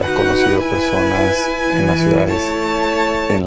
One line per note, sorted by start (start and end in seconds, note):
0.00 0.59 D#4
0.00 0.58 F#4
0.00 2.26 B4
0.00 0.58 F#5
0.59 1.72 E4
0.59 3.40 E4
0.59 2.27 G#5
1.72 2.28 E3
2.27 3.40 A3
2.27 3.40 C#5
2.27 3.40 A5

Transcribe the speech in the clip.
has conocido personas en las ciudades en